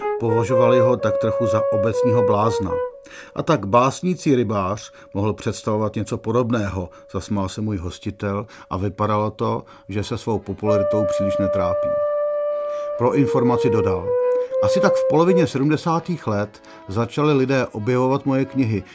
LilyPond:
\new Staff \with { instrumentName = "horn" } { \time 4/4 \tempo 4 = 124 gis'8 ais'8 c''4 cis''2 | b'4 ais'8 b'8 cis''2~ | cis''1~ | cis''1~ |
cis''1~ | cis''2 d''2~ | d''2. ais'4~ | ais'4 b'4 c''4. b'8 | }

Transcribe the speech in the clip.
považovali ho tak trochu za obecního blázna. A tak básnící rybář mohl představovat něco podobného, zasmál se můj hostitel a vypadalo to, že se svou popularitou příliš netrápí. Pro informaci dodal– asi tak v polovině 70. let začali lidé objevovat moje knihy.